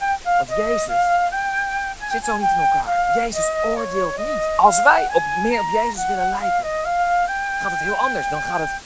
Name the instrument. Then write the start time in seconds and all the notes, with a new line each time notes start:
flute
0.00 G5
0.24 F5
0.48 D#5
0.88 F5
1.30 G5
1.99 G#5
2.10 G5
2.21 G#5
2.41 G5
2.85 F5
3.32 D#5
3.75 C#5
4.17 D#5
4.65 F5
4.86 F#5
5.09 G#5
5.50 A#5
5.95 F#5
6.40 F5
6.62 D#5
6.84 F5
7.27 G5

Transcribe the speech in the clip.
Want Jezus zit zo niet in elkaar. Jezus oordeelt niet. Als wij op, meer op Jezus willen lijken, gaat het heel anders. Dan gaat het